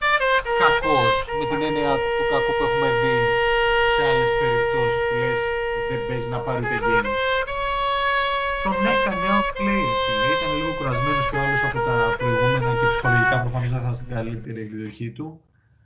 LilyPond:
\new Staff \with { instrumentName = "oboe" } { \time 4/4 \tempo 4 = 143 d''8 c''8 ais'4 c''4 ais'4~ | ais'1~ | ais'1~ | ais'2.~ ais'8. gis'16~ |
gis'16 ais'8 c''4 cis''2~ cis''16~ | cis''8. c''4 cis''4 c''4~ c''16~ | c''2 cis''4 gis'4 | ais'4 b'4 ais'4 fis'4 | }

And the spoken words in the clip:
κακός με την έννοια του κακού που έχουμε δει σε άλλες περιπτώσεις που λες δεν παίζει να πάρει ούτε game. Τον έκανε outplay ρε φίλε, ήταν λίγο κουρασμένος και ο άλλος από τα προηγούμενα και ψυχολογικά προφανώς δεν θα 'ταν στην καλύτερη εκδοχή του.